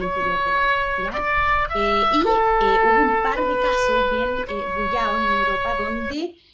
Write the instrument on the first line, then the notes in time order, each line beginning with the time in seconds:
oboe
0.00 C#5
1.12 D5
1.69 E5
2.24 A4
3.35 B4
4.47 C#5